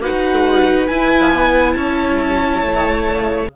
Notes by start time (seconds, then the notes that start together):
0.00 D#4 F#4 B4 F#5
0.87 E4 G#5
1.33 B3
1.73 C#4 C#5 A5
2.61 A3